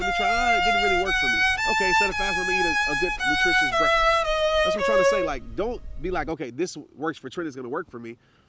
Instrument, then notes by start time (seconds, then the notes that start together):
violin
0.00 F5
1.05 F#5
1.57 A5
2.11 G#5
3.19 F#5
3.71 E5
4.24 D#5
4.78 C#5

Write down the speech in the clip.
Let me try, ah, it didn't really work for me. Okay, instead of fasting, I'm gonna eat a, a good, nutritious breakfast. That's what I'm trying to say. Like, don't be like, okay, this works for Trent, it's gonna work for me.